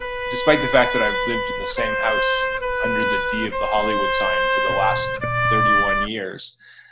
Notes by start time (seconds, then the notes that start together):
0.00 B4
1.75 C5
2.60 B4
3.51 C5
5.20 D5